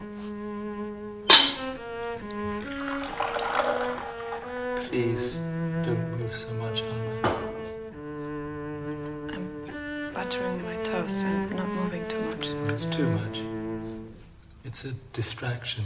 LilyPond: \new Staff \with { instrumentName = "cello" } { \time 4/4 \tempo 4 = 136 gis2. cis'8 c'8 | ais4 gis4 cis'4 ais4 | b4 ais4 b4 b,4 | e2 a2~ |
a2 d2~ | d2 d'4 b4 | a4 g4 gis4 a4 | d4 e4 a,2 | }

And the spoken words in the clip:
Please don't move so much, Alma. Buttering my toast. I'm not moving too much. Well, it's too much. It's a distraction.